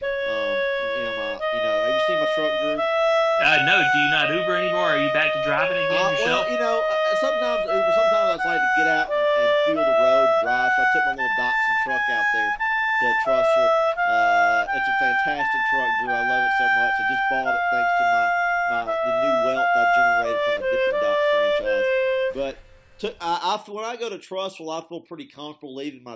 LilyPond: \new Staff \with { instrumentName = "clarinet" } { \time 4/4 \tempo 4 = 86 cis''2 dis''2 | e''4 fis''4 dis''2 | cis''4 dis''2 e''4 | fis''4 d''4 e''4 fis''4 |
a''4 gis''4 a''4 e''4 | f''4 g''4 a''4 g''4~ | g''4 f''2 e''4 | f''4 d''8 c''8 d''4 c''4 | }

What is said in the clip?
Um, you know, my, you know, have you seen my truck, Drew? Uh, no. Do you not Uber anymore? Are you back to driving again uh, yourself? Well, you know, uh, sometimes Uber. Sometimes I just like to get out and, and feel the road and drive. So I took my little Datsun truck out there to Trussville. Uh, it's a fantastic truck, Drew. I love it so much. I just bought it thanks to my my the new wealth I've generated from my Dippin' Dots franchise. But to, I, I, when I go to Trussville, I feel pretty comfortable leaving my